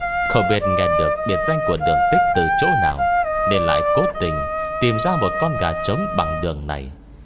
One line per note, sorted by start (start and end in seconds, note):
0.00 0.59 F5
0.60 1.15 D5
1.15 1.74 D#5
1.79 2.33 F5
2.33 2.92 G5
2.97 3.24 F5
3.24 3.53 D#5
3.53 4.12 D5
4.13 6.46 D#5